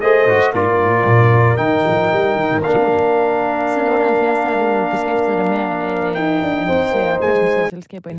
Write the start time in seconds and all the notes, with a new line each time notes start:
0.00 A3 G#4 C5 D#5
0.28 F#4
0.53 A#3 F4 A#4 D5
1.06 A#2
1.56 D#3 D#4 G5
1.85 F3
2.12 G3
2.35 D#3
2.62 A#3 D4 F5
6.14 D#4 G5
6.41 D4
6.66 C4 C5
6.91 A#3
7.20 G#3 G#5